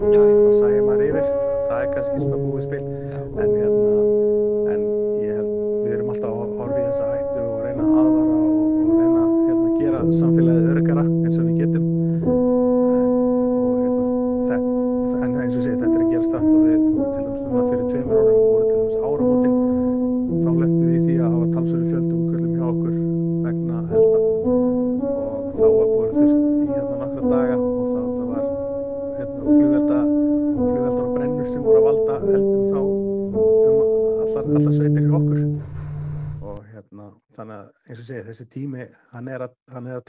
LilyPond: \new Staff \with { instrumentName = "tuba" } { \time 4/4 \tempo 4 = 54 gis4 cis'4 cis4 gis4~ | gis2 cis'4 dis'4 | e'4 e2 b4~ | b2~ b16 e'8 dis'8 cis'8 b16~ |
b16 a4 b4 e4.~ e16~ | e4. a8 b8 cis'8 a8 d'8 | cis'8 b4 cis'4 d'4 b8~ | b8 a8 g4 a4 d4 | }